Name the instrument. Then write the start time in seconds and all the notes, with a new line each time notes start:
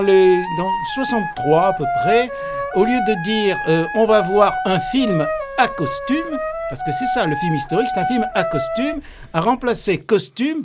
flute
0.00 G#5
0.44 A#5
0.88 G#5
1.34 F#5
1.80 F5
2.27 C#5
2.70 F#5
3.14 G#5
4.05 F#5
4.97 D#5
5.39 C#5
6.30 D#5
6.52 E5
6.77 F#5
7.21 G#5
7.67 F#5
8.31 E5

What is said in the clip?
les, dans 63 à peu près, au lieu de dire euh, on va voir un film à costume, parce que c'est ça, le film historique, c'est un film à costume, à remplacer costume